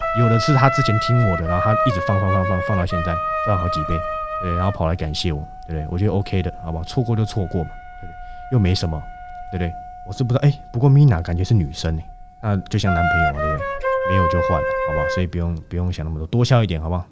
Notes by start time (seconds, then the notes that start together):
0.00 E5
1.44 D#5
1.89 C#5
2.88 D#5
4.76 F#5
12.84 F5
13.35 D#5
13.57 C#5
13.82 C5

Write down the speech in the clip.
有的是他之前听我的，然后他一直放放放放放到现在赚好几倍，对，然后跑来感谢我，对不对？我觉得 OK 的，好不好？错过就错过嘛，对不对？又没什么，对不对？我是不知道，哎，不过 Mina 感觉是女生诶，那就像男朋友嘛，对不对？没有就换嘛，好不好？所以不用不用想那么多，多笑一点，好不好？